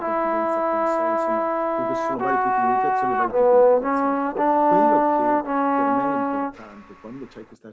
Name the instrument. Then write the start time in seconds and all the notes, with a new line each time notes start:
trombone
0.00 E4
2.19 F#4
3.29 B3
3.81 C#4
4.37 D4
5.44 C#4